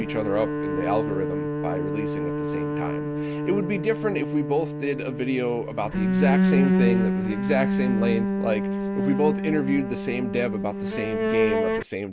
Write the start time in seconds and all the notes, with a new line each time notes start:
0.00 D3
5.93 F#3
7.28 G3
10.90 A3